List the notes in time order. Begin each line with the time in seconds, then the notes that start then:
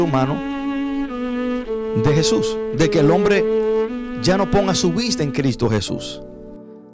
0.00 C#4
1.08 B3
1.66 A3
2.79 G#3
3.33 A3
3.88 B3